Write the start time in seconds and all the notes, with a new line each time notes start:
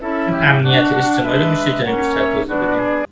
0.00 C#4 E4 A4 E5
0.31 G4
0.62 D4 F#4 F#5
1.22 G#3 B4 E5
1.83 A#3 C#4 C#5 F#5
2.14 E5
2.46 B3 D4 F#4 D5
2.76 G#4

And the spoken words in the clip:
امنیت اجتماعی رو میشه که بیشتر توضیح بدیم؟